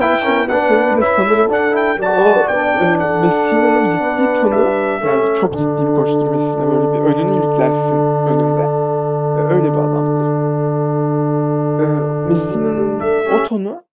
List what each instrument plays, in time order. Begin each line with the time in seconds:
0.00 trombone E4, tuba E4, horn B4, trumpet G5
0.22 trombone C#4, horn A#4
0.48 tuba B3, trombone D4, horn B4, trumpet F#5
0.99 tuba C#4, trombone E4, trumpet E5
1.26 horn A4
1.49 trombone D4, tuba D4, trumpet F#5
1.70 trombone E4, trumpet G5
1.96 tuba F#3, horn D5, trumpet A5
2.05 trombone F#4
2.47 tuba B3, trombone D4, trumpet G5
2.75 tuba C#4
2.99 tuba D4, horn A4, trumpet F#5
3.99 tuba B3, horn B4
4.50 tuba G3, trumpet E5
5.00 tuba A3, trombone C#4, horn A4
5.49 tuba D3, trombone D4, trumpet F#5
12.25 tuba E3
12.48 tuba F#3
12.75 tuba G3
12.99 tuba A3, trumpet E5
13.24 trombone C#4, horn G4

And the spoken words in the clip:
anlaşılmanın sebebi de sanırım, o, Messina'nın ciddi tonu, yani çok ciddi bir Messina, böyle bir önünü iliklersin önünde. Öyle bir adamdır. Eee, Messina'nın o tonu